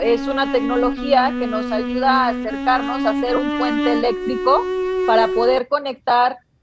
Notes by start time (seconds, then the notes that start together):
0.00 C#4
0.96 B3
2.47 C#4
3.27 D4
4.04 F#4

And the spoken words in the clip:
Es una tecnología que nos ayuda a acercarnos a hacer un puente eléctrico para poder conectar